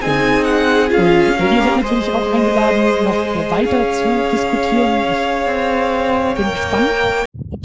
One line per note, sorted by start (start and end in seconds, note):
0.00 0.90 C4
0.00 0.88 D#4
0.00 1.37 G#4
0.00 0.43 G#5
0.43 0.89 F#5
0.88 1.81 C#4
0.88 1.34 F4
0.88 1.82 F5
1.36 1.59 F#4
1.36 1.80 A#4
1.59 1.81 G4
1.80 3.64 G#3
1.80 6.36 G#4
1.80 3.62 C5
1.80 3.63 D#5
3.63 5.45 C#4
3.63 7.26 C#5
3.63 6.35 F5
5.45 6.36 C4
6.35 7.26 A#3
6.35 7.26 A#4
6.35 7.26 G5